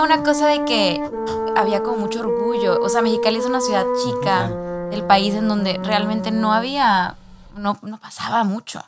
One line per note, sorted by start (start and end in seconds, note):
0.00 1.10 D4
1.10 2.21 A3
2.24 3.33 A#3
3.33 4.43 B3
4.43 5.54 F3
5.56 6.67 F#3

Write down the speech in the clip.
una cosa de que había como mucho orgullo. O sea, Mexicali es una ciudad chica claro. del país en donde realmente no había, no, no pasaba mucho.